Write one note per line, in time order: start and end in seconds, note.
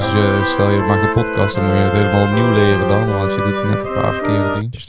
0.00 0.37 C4
0.00 1.54 E4
0.00 0.77 G4
0.00 1.54 C5
0.37 0.75 B3
0.77 1.52 A3
0.77 1.16 A4
1.16 1.53 B4
1.52 2.29 F3
1.52 2.31 A4
1.52 3.07 C5
1.52 2.31 F5
2.29 2.67 E3
2.29 4.62 G4
2.29 3.08 G5
2.68 3.06 F3
3.07 3.85 G3
3.07 3.83 B4
3.07 3.82 D5
3.82 4.20 C4
3.82 4.23 C5
3.82 4.59 D#5
4.20 4.58 D4
4.20 4.61 A#4